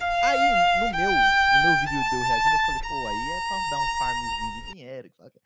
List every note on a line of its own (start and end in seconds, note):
0.00 0.92 F5
0.92 1.86 G5
1.86 2.81 A5
2.83 4.73 A#5